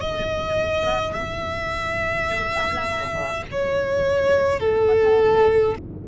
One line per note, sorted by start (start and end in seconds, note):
0.00 1.13 D#5
1.13 3.44 E5
3.51 4.59 C#5
4.59 5.75 A4